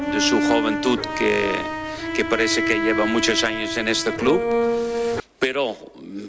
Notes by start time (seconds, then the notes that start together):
0.00 D4
1.00 D#4
1.98 E4
4.21 A#3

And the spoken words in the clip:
de su juventud, que, que parece que lleva muchos años en este club, pero